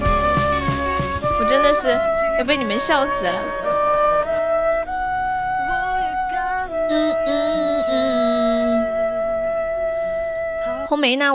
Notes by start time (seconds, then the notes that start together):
0.00 D5
0.60 C#5
1.21 D5
1.83 E5
2.46 C#5
3.63 D5
4.24 E5
4.85 F#5
6.66 E5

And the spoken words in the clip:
我真的是要被你们笑死了。嗯嗯嗯。红梅呢？